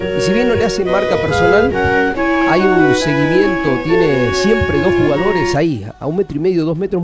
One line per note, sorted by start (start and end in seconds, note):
0.00 0.86 F#3
0.00 1.27 F#4
0.00 0.85 A#4
0.00 0.82 C#5
0.84 1.07 B3
0.84 1.71 B4
0.84 1.27 D#5
1.08 1.29 A#3
1.27 1.70 G#3
1.27 1.70 G#4
1.27 1.72 F5
1.70 2.12 F#3
1.70 2.13 C#4
1.70 2.14 A#4
1.70 2.15 F#5
2.13 2.56 C#4
2.13 2.58 E4
2.13 2.79 C#5
2.13 2.58 G#5
2.56 2.99 D#4
2.56 2.99 F#4
2.56 2.99 F#5
2.79 3.41 B4
2.99 3.85 E4
2.99 3.21 E4
2.99 3.85 G#5
3.21 3.42 D#4
3.41 3.64 C#4
3.41 5.56 C#5
3.64 3.86 B3
3.86 4.08 A3
3.86 4.72 F#4
3.86 4.07 A5
4.07 4.28 B3
4.07 5.14 G#5
4.28 5.13 C#4
4.72 5.13 F4
5.13 5.56 F#3
5.13 5.34 F#4
5.13 5.56 A#5
5.35 5.56 F4